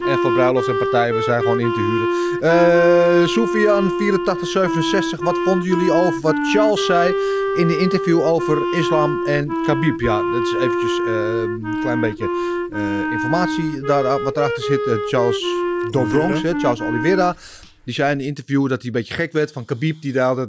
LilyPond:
\new Staff \with { instrumentName = "clarinet" } { \time 4/4 \tempo 4 = 111 f'4 g'4 a'8 g'8 f'4~ | f'8 e'8 f'2.~ | f'8 e'4 f'4 e'4 d'8~ | d'8 g'2. f'8~ |
f'4. e'4 f'4.~ | f'4. dis'4 f'4 dis'8~ | dis'4. gis'4 ais'8 gis'4 | g'8 f'4 dis'4 d'8 dis'4 | }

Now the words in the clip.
En voor bruiloft en partijen, we zijn gewoon in te huren. Eh Soufian 8467, wat vonden jullie over wat Charles zei in de interview over islam en Khabib? Ja, dat is eventjes een klein beetje eh, informatie daar, wat erachter zit. Eh, Charles Dobronx, hè, Charles Oliveira. Die zei in een interview dat hij een beetje gek werd van Khabib, die daar